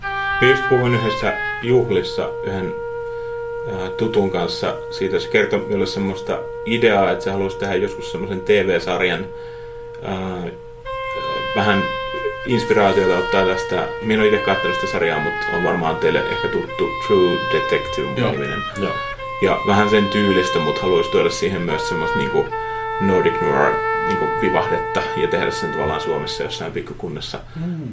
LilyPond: \new Staff \with { instrumentName = "oboe" } { \time 4/4 \tempo 4 = 72 g'4 c''8 gis'8 ais'2~ | ais'1~ | ais'1~ | ais'4 c''2 ais'4~ |
ais'4 c''4 gis'4 ais'4 | c''2 dis''8 cis''8 c''4~ | c''2 ais'4 a'4~ | a'1 | }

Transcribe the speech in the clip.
Mä just puhuin yhdessä juhlissa yhden tutun kanssa siitä, se kertoi minulle semmoista ideaa, että se haluaisi tehdä joskus semmoisen TV-sarjan vähän inspiraatiota ottaa tästä. Minä olen itse katsonut sitä sarjaa, mutta on varmaan teille ehkä tuttu True Detective-niminen. Joo. Ja vähän sen tyylistä, mutta haluaisi tuoda siihen myös semmoista niinku Nordic Noir niinku vivahdetta ja tehdä sen tavallaan Suomessa jossain pikkukunnassa. Mm.